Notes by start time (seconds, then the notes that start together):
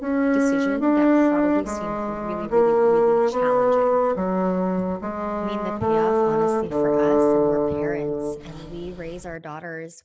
0.00 C#4
0.80 D4
1.65 G#3
2.50 A#3
3.31 B3
4.16 F#3
5.01 G#3
5.80 A3
6.69 D3